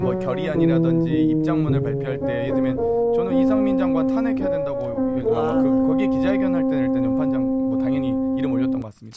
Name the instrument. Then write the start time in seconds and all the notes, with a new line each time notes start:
tuba
0.00 F#3
0.54 E3
1.08 D#3
1.67 C#3
2.20 C#4
2.49 C4
2.77 A#3
3.29 C4
4.40 C#4
4.95 C4
5.24 A#3
5.50 C4